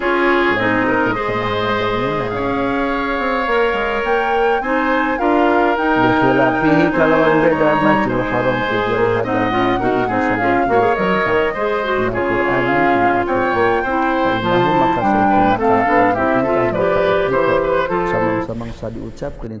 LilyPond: <<
  \new Staff \with { instrumentName = "flute" } { \time 4/4 \tempo 4 = 104 cis''4 dis''2. | f''2. g''4 | gis''4 f''4 g''2 | gis''4 ais''4 gis''2 |
fis''2 f''4 dis''4~ | dis''4 cis''4 f''4 g''4~ | g''4 a''4 g''4 f''4 | e''4 d''4 c''2 | }
  \new Staff \with { instrumentName = "oboe" } { \time 4/4 gis'4. ais'8 c''2 | cis''1 | c''4 ais'2. | c''4 cis''4 c''2 |
dis''4 ais'8 gis'4 cis''4. | c''4 gis'2 cis''4 | c''2~ c''8 b'8 a'4 | g'8 a'8 b'4 c''8 b'8 a'4 | }
  \new Staff \with { instrumentName = "clarinet" } { \time 4/4 f'4 dis'4 gis'2~ | gis'2 ais'2 | dis'4 f'4 dis'2~ | dis'2. gis'4 |
dis'8 f'8 fis'8 dis'8 f'8 fis'16 gis'16 ais'4 | gis'8 fis'8 f'2. | e'4 f'8 e'8 d'4 c'8 d'8 | e'8 f'8 g'2 f'8 e'8 | }
  \new Staff \with { instrumentName = "bassoon" } { \time 4/4 cis'4 c'4 gis2 | cis'4. c'8 ais8 gis8 ais4 | c'4 d'4 dis'4. d'8 | c'8 ais8 gis8 g8 gis4. ais8 |
c'8 cis'8 dis'8 c'8 cis'8 ais8 fis8 dis8 | gis4 cis4 cis'4 c'8 ais8 | c'4 f4 g4 a8 b8 | c'4 f4 e4 f4 | }
>>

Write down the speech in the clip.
Lain diukur tengah na bangunan. Bikhilapihi kalawan beda masjidil haram fi gori hadal maudi'i nasalianti ia tempat. Minal qur'ani tina al-qur'an. Fa innahu maka saituna kalakuan yang tingkah mata utliko. Samang-samang sa diucapkeun